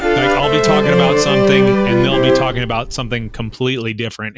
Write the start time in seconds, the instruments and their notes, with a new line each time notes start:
0.00 cello D4, viola F4, violin A4 F5
0.18 viola G4, violin B4
0.41 cello A3, viola A4, violin C5 E5
0.64 cello G3
0.82 cello F3, violin D5
1.07 cello D3
1.25 cello G3, viola G4
1.71 violin B4
1.89 viola F4
2.09 cello C3, viola E4, violin G4 C5